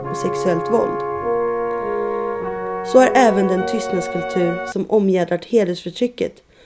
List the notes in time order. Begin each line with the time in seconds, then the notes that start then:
0.00 C#3 F4 G#4 C#5
1.22 A#3 A#4
1.80 G#3
2.39 F#3 F#4
2.98 G#3 B4
3.56 A#3 C#5 F#5